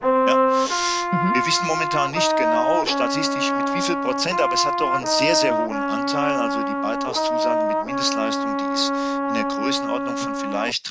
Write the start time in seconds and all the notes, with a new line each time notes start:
0.02 C4
0.69 F4
2.14 D#4
2.87 C#4
4.30 F4
5.02 D#4
5.69 C#4
7.14 D#4
7.85 C#4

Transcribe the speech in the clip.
Ja. Mhm. Wir wissen momentan nicht genau statistisch mit wie viel Prozent, aber es hat doch einen sehr, sehr hohen Anteil. Also die Beitragszusage mit Mindestleistung, die ist in der Größenordnung von vielleicht